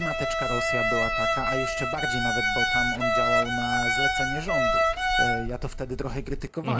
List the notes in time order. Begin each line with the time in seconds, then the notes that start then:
0.00 E5
1.97 F#5
3.00 E5
3.45 F#5
4.47 E5
4.96 F#5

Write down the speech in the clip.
mateczka Rosja była taka, a jeszcze bardziej nawet, bo tam on działał na zlecenie rządu. Ja to wtedy trochę krytykowałem krytykowałem,